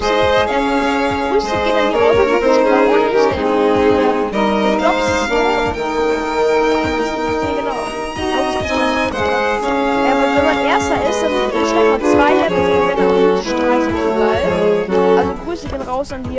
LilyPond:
<<
  \new Staff \with { instrumentName = "violin" } { \time 4/4 \tempo 4 = 125 dis''4 f''2 dis''4 | cis''4 c''4 ais'4 gis'4~ | gis'4 dis''4 f''2 | g''1 |
ais''2 gis''4 fis''4 | f''2. dis''4 | cis''4 b'4 cis''4 a'4 | b'4 cis''2 a'4 | }
  \new Staff \with { instrumentName = "violin" } { \time 4/4 c''4 cis''2 c''4 | ais'4. gis'4 g'8 dis'4~ | dis'4 ais'4 c''4 ais'4~ | ais'1~ |
ais'4 dis''2 c''4 | cis''2. b'4 | a'4 gis'8 fis'8 gis'4 fis'4 | e'4. fis'8 gis'4 fis'4 | }
  \new Staff \with { instrumentName = "saxophone" } { \time 4/4 gis'1~ | gis'8 g'16 f'16 dis'4. cis'8 c'4~ | c'4 dis'2 d'4 | dis'1~ |
dis'4 fis'4 dis'4 gis'4~ | gis'2.~ gis'8 fis'8 | e'4 f'8 fis'8 cis'2 | b4 a4 gis4 cis'4 | }
  \new Staff \with { instrumentName = "bassoon" } { \time 4/4 gis4 cis'2 gis4 | ais4 c'8 cis'8 dis'8 dis8 gis4~ | gis4 g4 gis4 ais4 | dis1~ |
dis4 dis'4 c'4 gis4 | cis'2. gis4 | a4 d'4 f4 fis4 | gis4 a4 f4 fis4 | }
>>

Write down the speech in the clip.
sind, ähm, Grüße gehen an die raus, weil die pushen gerade ordentlich. Äh, ähm, ich glaube, es ist so. Kann man das irgendwie sehen? Genau. Oh, wir sind insgesamt auf Twitter Ja, aber wenn man Erster ist, dann äh, steigt man zwei Levels. Oder wenn man einfach mythisch streicht, ist zu geil. Also Grüße gehen raus an die